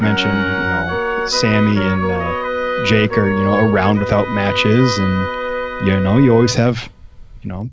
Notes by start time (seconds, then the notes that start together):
0.00 F#3 C#4 A#4 F#5
0.87 A#3 F#4 C#5
1.29 B3 B4 D#5
1.74 F#3 A#4 C#5
1.99 A#3 C#5
2.19 B3 D#5
2.43 B4
3.08 A#3 C#5
3.93 B3 B4 D#5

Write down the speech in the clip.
mentioned, you know, Sammy and uh, Jake are, you know, around without matches, and you know, you always have, you know,